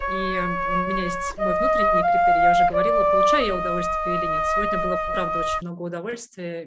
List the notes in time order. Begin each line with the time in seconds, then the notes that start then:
0.00 C#5
1.37 D#5
2.02 F5
2.72 D5
3.39 D#5